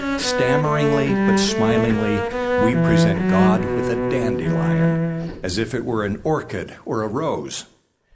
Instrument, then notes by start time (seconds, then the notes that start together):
cello
0.00 C#4
0.22 B3
0.64 A3
1.08 G3
1.47 A3
1.91 A#3
2.31 B3
2.72 E3
3.18 F#3
3.56 B2
4.44 E3